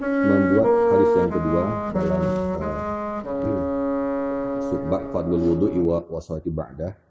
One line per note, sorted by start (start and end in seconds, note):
0.00 0.63 C#4
0.63 1.28 A#3
1.29 1.93 G#3
1.93 2.58 F#3
2.59 3.23 G#3
3.23 5.84 C#3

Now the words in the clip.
membuat hadis yang kedua dalam uh, fadlul wudu wa wasati ba'dah